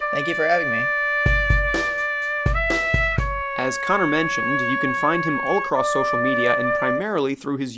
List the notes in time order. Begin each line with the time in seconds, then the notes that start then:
0.00 D5
2.54 E5
3.18 C#5
5.74 D5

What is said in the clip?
Thank you for having me. As Connor mentioned, you can find him all across social media and primarily through his